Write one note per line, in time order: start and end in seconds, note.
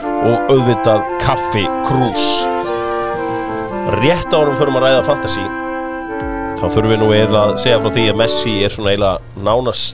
0.00 0.53 D4
0.00 0.51 F4
0.00 0.26 A4
0.00 0.54 F5
0.26 0.53 B4
0.51 1.04 E4
0.51 1.06 E4
0.51 1.86 C5
0.51 1.07 G5
1.04 1.57 F4
1.04 1.58 F4
1.04 1.60 A5
1.58 2.11 C4
1.58 2.12 E4
1.58 2.10 G5
1.86 2.12 A#4
2.10 2.37 D4
2.10 3.15 F4
2.10 2.63 A4
2.10 2.63 F5
2.37 2.64 C4
2.63 3.44 A#3
2.63 3.16 D5
2.63 3.68 G5
3.15 3.67 E4
3.15 6.06 C5
3.45 3.69 A3
3.68 3.95 G3
3.68 4.20 F4
3.68 4.21 A5
3.96 4.22 F3
4.22 6.07 C4
4.22 6.84 E4
4.22 6.59 G5
6.07 6.59 C#4
6.07 7.12 A4
6.59 7.12 D4
6.59 7.11 F#5
6.84 7.37 D4
7.12 7.62 G3
7.12 7.65 B4
7.12 8.16 E5
7.37 7.51 C#4
7.51 7.64 B3
7.62 8.15 A3
7.62 8.16 C#4
7.62 8.70 A4
8.16 8.69 D3
8.16 8.69 F#4
8.16 8.69 D5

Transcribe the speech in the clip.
og auðvitað kaffi krús Rétt árum fyrir að ræða fantasy þá þurfum við nú eiginlega að segja frá því að Messi er svona eiginlega nánast